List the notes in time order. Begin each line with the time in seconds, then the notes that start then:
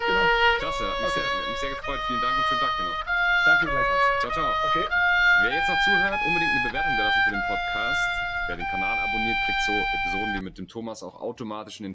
0.00 A#4
0.59 C#5
1.82 D#5
3.06 F5
3.65 C#5
4.29 D#5
4.90 F5
5.50 G5
6.11 G#5
6.74 G5
7.32 F5
8.59 G5